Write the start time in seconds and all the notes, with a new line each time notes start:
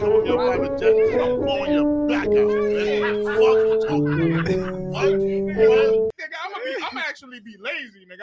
0.00 A3
0.28 B3
0.56 C#4
0.81 A3
1.12 B3
1.40 C#4
1.65 D4
2.24 G#3
3.34 A3
3.89 D3
4.15 E3
4.46 F#3
4.99 G3
5.56 A3